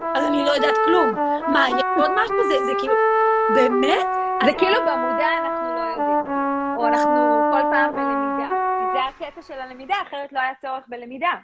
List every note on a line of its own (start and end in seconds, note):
0.00 0.57 E4
0.57 1.13 A4
1.14 1.40 D4
1.40 1.68 E4
1.70 2.27 F#4
2.29 2.85 G4
2.86 3.70 A4
3.70 3.97 G4
3.97 4.53 F#4
4.56 5.96 E4
5.96 6.24 D4
6.25 6.80 C#4
6.80 7.93 D4
7.95 8.49 C#4
8.49 9.06 F#4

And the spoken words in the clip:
אז אני לא יודעת כלום. מה, יש עוד משהו? זה, זה כאילו, באמת? זה כאילו במודע אנחנו לא יודעים כלום, או אנחנו כל פעם בלמידה, כי זה הקטע של הלמידה, אחרת לא היה צורך בלמידה.